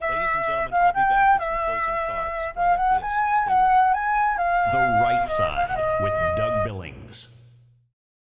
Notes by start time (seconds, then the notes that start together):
0.00 E5
0.70 F5
0.93 G5
1.38 E5
2.55 F5
2.76 F#5
3.01 G#5
3.47 F#5
3.93 G#5
4.37 F5
5.27 D#5
5.55 F5
5.67 F#5
5.75 D#5